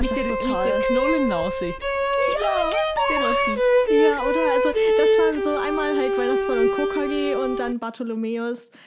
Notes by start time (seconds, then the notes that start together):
0.01 C5
1.80 C#5
2.38 D#5
2.98 C#5
3.56 B4
3.86 A4
4.18 B4
4.74 A4
5.35 G4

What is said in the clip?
Mit, der, so mit der Knollennase. Ja, genau. Der war süß. Ja, oder? Also, das waren so einmal halt Weihnachtsmann und KKG und dann Bartholomäus.